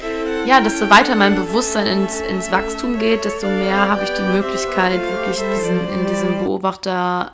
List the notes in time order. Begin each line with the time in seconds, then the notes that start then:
0.00 C4 E4 A4 E5
0.25 F#5
0.49 C#4 A#4 G5
0.72 A4
0.98 D4 F#5
1.46 A3 C#4 E5
2.94 A4 C#5
3.41 D4 D5 F5
3.64 C4
3.91 B3 G4 G5
4.39 C4 C5 E5
4.64 B3
4.89 A3 F4 F5
5.15 G4
5.37 G3 A4 E5
5.62 F3 D5
5.87 G3 G4